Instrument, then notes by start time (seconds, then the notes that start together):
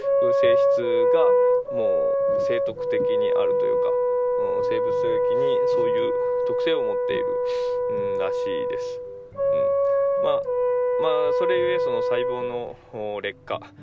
horn
0.00 C#5
0.81 B4
1.65 C#5
2.76 B4
9.35 C#5
10.44 B4